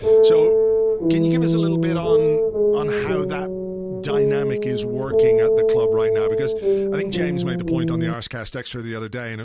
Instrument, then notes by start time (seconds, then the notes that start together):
tuba
0.02 A3
1.00 E3
2.03 A3
2.52 G#3
3.06 F#3
4.06 G#3
5.10 A3
6.61 G3
7.13 F3
7.64 E3